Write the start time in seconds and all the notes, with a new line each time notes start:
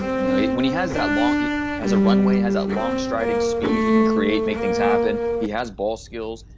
0.00 C4
0.93 D4
1.81 G3
2.76 C4
3.18 A#3
3.66 A3
4.55 A#3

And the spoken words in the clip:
You know when he has that long has a runway, has that long striding speed. He can create, make things happen. He has ball skills.